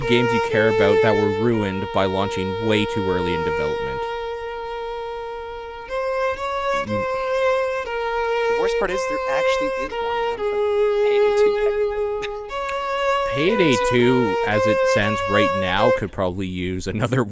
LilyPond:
\new Staff \with { instrumentName = "violin" } { \time 4/4 \tempo 4 = 120 ais'4 a'2 ais'4~ | ais'1~ | ais'2.~ ais'8. c''16~ | c''8. cis''4 c''2 ais'16~ |
ais'4.~ ais'16 c''2 ais'16~ | ais'8. gis'2.~ gis'16~ | gis'4 cis''2 b'4 | ais'4 c''4 cis''4. c''8 | }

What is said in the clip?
games you care about that were ruined by launching way too early in development? Mm, The worst part is there actually is one, and I'm trying. Payday two, technically. Payday two- 2, as it stands right now, could probably use another